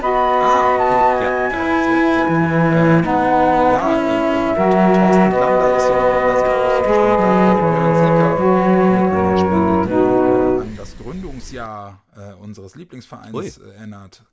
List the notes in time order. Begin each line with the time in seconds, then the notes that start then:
0.00 B3 F#4 D#5 B5
0.78 A5
1.13 G#5
1.50 E4 B4
2.28 E3
3.02 B3 D#4 F#5
3.79 C#4 E4 E5
4.54 F#3 F#4 A#4
5.30 B3 B4 D#5
6.46 A#3
6.84 G#3 G#4
7.18 F#3
7.60 E3 C#5
8.37 F#3 F#4
9.10 F#2 A#4
9.49 E4
9.85 B2 D#4 F#4 B4